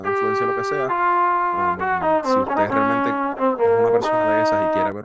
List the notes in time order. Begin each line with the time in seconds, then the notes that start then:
0.04 G4
0.88 F4
1.80 F#4
2.01 D#4
2.23 C4
2.48 C#4
2.55 D#4
2.69 C#4
3.37 C4
3.57 A#3
4.03 D#4